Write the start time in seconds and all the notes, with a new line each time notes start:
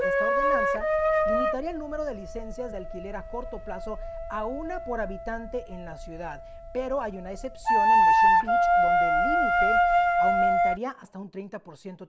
0.00 C#5
0.79 D#5
1.53 E5
7.65 A5
8.46 F5